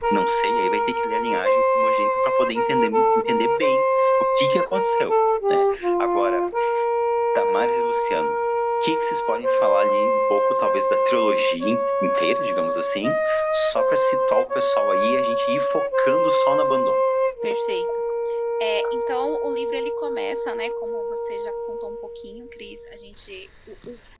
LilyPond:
\new Staff \with { instrumentName = "saxophone" } { \time 4/4 \tempo 4 = 83 ais'2 c''4. ais'8 | a'8 ais'8 c''4. ais'8 a'8 g'8 | f'4 ais'2.~ | ais'4 c''2. |
cis''2 dis''4 c''4 | cis''2 c''2 | ais'1~ | ais'1 | }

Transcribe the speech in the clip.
Não sei, aí vai ter que ler a linhagem e o primogênito para poder entender, entender bem o que, que aconteceu. Né? Agora, Damares e Luciano, que, que vocês podem falar ali um pouco, talvez, da trilogia inteira, digamos assim, só para citar o pessoal aí e a gente ir focando só no abandono. Perfeito. É, então, o livro ele começa, né, como você já contou um pouquinho, Cris, a gente, o, o,